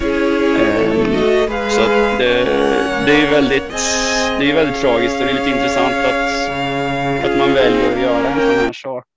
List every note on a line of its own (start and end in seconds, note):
0.00 0.73 C#4
0.00 1.10 E4
0.00 0.73 G#4
0.00 1.08 C#5
0.73 1.47 A3
0.73 1.47 A4
1.10 1.47 F#4
1.10 1.50 D#5
1.47 2.21 G#3
1.47 2.21 G#4
1.47 2.21 B4
1.47 2.24 F5
2.21 3.69 A#3
2.21 3.69 C#4
2.21 3.69 C#5
2.21 3.72 F#5
3.69 4.44 C4
3.69 7.19 G#4
3.69 4.42 D#5
3.69 4.45 G#5
4.42 6.47 C#4
4.42 7.20 C#5
4.42 8.33 F5
6.47 7.21 C#3
7.19 7.58 C#4
7.19 7.56 F4
7.19 7.95 G#4
7.58 7.92 C4
7.58 7.95 D#4
7.92 8.66 A#3
7.92 8.69 C#4
7.92 8.69 A#4
8.33 8.69 G5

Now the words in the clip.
Mm. Um, så att det, det, är väldigt, det är väldigt tragiskt och det är lite intressant att, att man väljer att göra en sån här sak.